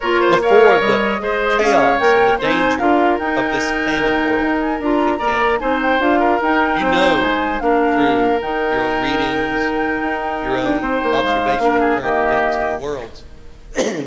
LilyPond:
<<
  \new Staff \with { instrumentName = "flute" } { \time 4/4 \tempo 4 = 150 cis''4 f''4 dis''2 | f''4 g''4 gis''4 f''4 | g''2.~ g''8 gis''8 | ais''2 gis''8 g''8 f''4 |
g''2 gis''4 f''4~ | f''4 g''2.~ | g''1 | f''2 dis''2 | }
  \new Staff \with { instrumentName = "oboe" } { \time 4/4 ais'8 c''8 cis''2 c''4 | cis''2 c''4 ais'4~ | ais'1~ | ais'4 d''4 c''4. ais'8~ |
ais'4 c''2 ais'4~ | ais'1~ | ais'2. c''4~ | c''4 ais'8 gis'8 g'2 | }
  \new Staff \with { instrumentName = "clarinet" } { \time 4/4 f'4 ais'2 gis'4~ | gis'4 ais'4 dis'4 f'4 | dis'1 | f'4 ais'4 dis'4 f'4 |
dis'2. d'4~ | d'4 dis'2.~ | dis'1~ | dis'4 d'4 ais2 | }
  \new Staff \with { instrumentName = "bassoon" } { \time 4/4 ais2 g4 gis4 | cis'4 ais4 c'4 d'4 | dis'2 dis4 dis'4 | d'4 ais4 c'4 d'4 |
dis'4 c'4 gis4 ais4~ | ais4 dis2.~ | dis4 dis'4. d'8 c'8 ais8 | gis4 ais4 dis2 | }
>>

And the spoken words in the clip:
before the chaos and the danger of this famine world kicked in. You know through your own readings and your own observation of current events in the world, in